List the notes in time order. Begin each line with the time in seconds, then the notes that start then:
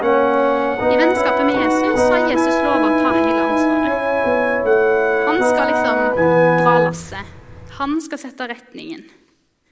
0.00 A#3 C#4 C#5 F#5
0.79 B3 D#4 B4
1.15 C#4 E4
1.54 D#4 F#4
1.95 B3 D#4
2.32 E4 G#5
2.69 D#4
3.10 E4
3.47 D#4
3.83 C#4 C#5
4.24 B3
4.63 A3 F#5
5.38 B3 D#4 B4
6.15 E3 B3 G#5